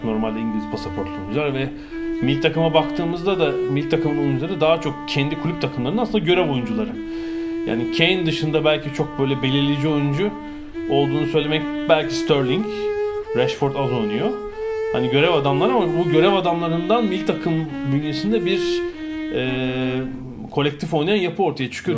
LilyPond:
\new Staff \with { instrumentName = "viola" } { \time 4/4 \tempo 4 = 95 d'2. e'4 | d'4 fis'4 e'4 d'4~ | d'2 b4 e'4~ | e'2 d'2~ |
d'4 e'4 d'4 e'8 fis'8 | gis'4 a'8 gis'4. a'4 | gis'8 fis'8 f'4 dis'2 | cis'8 dis'8 f'4 dis'8. cis'16 c'4 | }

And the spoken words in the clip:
Normalde İngiliz pasaportlu oyuncular ve milli takıma baktığımızda da milli takımın oyuncuları daha çok kendi kulüp takımlarının aslında görev oyuncuları. Yani Kane dışında belki çok böyle belirleyici oyuncu olduğunu söylemek belki Sterling, Rashford az oynuyor. Hani görev adamları ama bu görev adamlarından milli takım bünyesinde bir e, kolektif oynayan yapı ortaya çıkıyor.